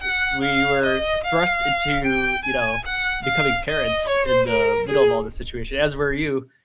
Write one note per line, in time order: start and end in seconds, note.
0.00 0.41 F#5
0.41 0.81 F5
0.83 1.23 D#5
1.23 2.03 F5
2.03 2.43 G5
2.43 2.83 G#5
2.85 3.22 F#5
3.22 3.63 F5
3.68 4.06 D#5
4.06 4.25 C#5
4.25 4.45 C5
4.45 4.86 A#4
4.86 5.27 G#4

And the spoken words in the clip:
we were thrust into you know becoming parents in the middle of all this situation, as were you,